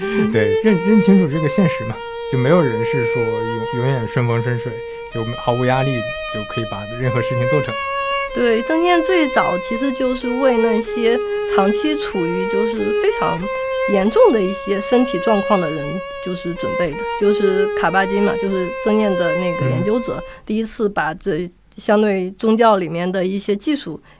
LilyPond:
\new Staff \with { instrumentName = "violin" } { \time 4/4 \tempo 4 = 94 g'8 a'8 ais'4 c''4 ais'4~ | ais'1 | dis''2. c''4 | cis''4 c''2. |
ais'4 gis'2 ais'4 | gis'8 ais'8 c''4 cis''2~ | cis''2 c''8 ais'8 gis'4 | ais'4 c''2. | }